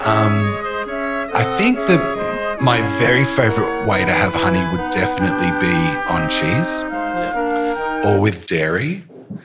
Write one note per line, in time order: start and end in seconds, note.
0.00 0.40 C#4
0.00 1.29 G#4
0.00 0.64 C#5
0.00 0.42 E5
0.42 0.85 G#3
0.42 0.85 D#5
0.64 0.85 C5
0.85 1.28 C#4
0.85 1.27 C#5
0.85 1.30 E5
1.27 1.71 C4
1.27 1.72 A4
1.27 1.70 D#5
1.27 1.73 F#5
1.71 2.14 C#4
1.71 2.56 G#4
1.71 2.17 C#5
1.71 2.15 E5
2.14 2.58 G#3
2.14 2.57 C5
2.14 2.57 D#5
2.56 3.45 C#4
2.56 3.85 E4
2.56 3.43 G#4
2.56 3.44 C#5
3.43 3.88 A#3
3.43 3.86 C#5
3.43 4.30 F#5
3.88 4.31 B3
3.88 4.29 D#4
3.88 5.17 B4
4.29 4.74 E3
4.29 4.72 E4
4.29 4.75 G#5
4.73 6.04 B3
4.73 5.15 D#4
4.73 5.18 F#5
5.15 6.01 D4
5.15 6.90 G4
5.15 6.04 G5
6.04 6.91 C4
6.04 7.33 D#4
6.04 6.89 D#5
6.89 7.13 G#3
6.89 7.35 C5
6.89 7.74 F5
7.13 7.33 F3
7.33 7.76 A#3
7.33 7.76 D4
7.33 8.20 A#4
7.74 8.19 D#3
7.74 8.20 D#4
7.74 8.17 G5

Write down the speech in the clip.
Um, i think that my very favorite way to have honey would definitely be on cheese yeah. or with dairy.